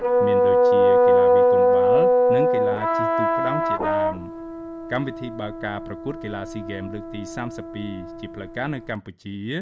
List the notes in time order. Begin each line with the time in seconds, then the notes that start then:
0.00 B3
2.76 E4
3.81 D#4
4.13 E4